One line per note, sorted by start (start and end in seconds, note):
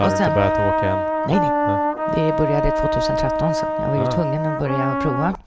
0.00 1.31 D#4
1.31 1.97 D4
1.97 4.63 D#4
4.66 5.33 C#4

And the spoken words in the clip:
har Och du sen- inte börjat åka än? Nej, nej. Nej. Det började 2013 sen. Jag var ju Ah. tvungen att börja prova.